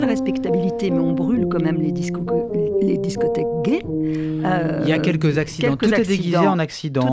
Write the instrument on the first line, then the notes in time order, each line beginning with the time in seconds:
tuba
0.00 C4
0.45 A#3
0.88 C4
1.36 F3
2.26 A#3
2.48 G#3
2.70 G3
3.16 A#3
3.83 D#3